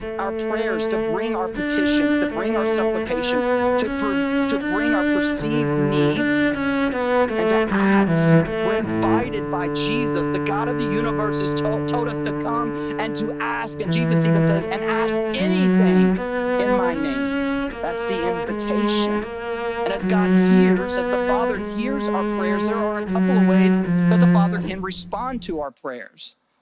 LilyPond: \new Staff \with { instrumentName = "cello" } { \time 4/4 \tempo 4 = 78 a2 d'4 a4 | b4 cis'4 d'4 d4 | d'8 cis'8 b8 a8 g8 e8 a8 a,8 | d1~ |
d2 e4 a4 | fis4 b4 cis'4 ais4 | gis4 ais4 fis4 b4 | gis2 fis4 f4 | }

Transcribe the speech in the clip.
our prayers, to bring our petitions, to bring our supplications, to, per, to bring our perceived needs and to ask. We're invited by Jesus. The God of the universe has to- told us to come and to ask. And Jesus even says, and ask anything in my name. That's the invitation. And as God hears, as the Father hears our prayers, there are a couple of ways that the Father can respond to our prayers.